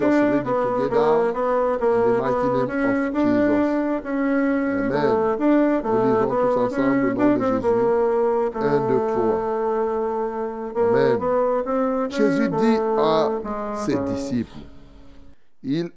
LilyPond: \new Staff \with { instrumentName = "bassoon" } { \time 4/4 \tempo 4 = 134 d'4 b4 ais4 b4 | ais4 b4 cis'4 d'4~ | d'4 cis'2 a4 | d'4 a4 b4 cis'4 |
d'8 c'8 ais2 a4~ | a1 | ais4 b4 c'4 cis'4 | a2 gis4 cis4 | }